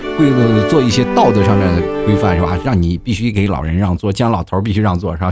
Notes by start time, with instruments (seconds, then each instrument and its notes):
0.00 viola A3, cello D4, violin F#4 D5
0.90 cello G3, viola B3, violin G4 B4
1.38 viola C4
1.78 cello D3, viola D4, violin A4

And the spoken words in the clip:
规做一些道德上面的规范，是吧？让你必须给老人让座，见老头必须让座，是吧？